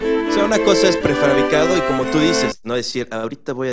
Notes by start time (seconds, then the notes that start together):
0.00 A3 C4 E4 A4
0.25 D4 B4
0.52 E4 A4 C5
1.00 B3 D4 G4 D5
1.50 C4 E5
2.01 A3 C5 F#5